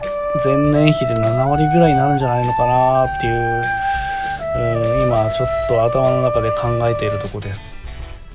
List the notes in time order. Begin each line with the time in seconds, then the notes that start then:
0.00 D5
0.74 E5
1.45 F#5
2.19 A5
2.93 G5
4.39 E5
4.74 D5
5.10 E5
5.84 D5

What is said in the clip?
前年比で7割ぐらいになるんじゃないのかなっていう うん今ちょっと頭の中で考えているとこです。